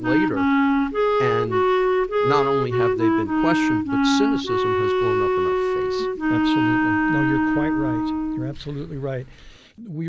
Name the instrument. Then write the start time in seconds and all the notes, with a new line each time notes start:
clarinet
0.00 D#4
0.32 C#4
0.91 G#4
1.48 F#4
2.08 G#4
2.68 F#4
2.96 E4
3.25 D#4
3.83 C#4
4.43 F#4
6.17 D#4